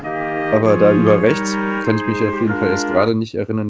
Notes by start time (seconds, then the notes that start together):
0.00 D#3 A#3 G4 D#5
0.62 F3 F4 G#4 C#5
1.25 G3 D#4 A#4
1.85 G#3 G#4 C5
2.31 G4
2.44 D4 F4 A#4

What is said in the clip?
aber da über rechts kann ich mich auf jeden Fall erst gerade nicht erinnern.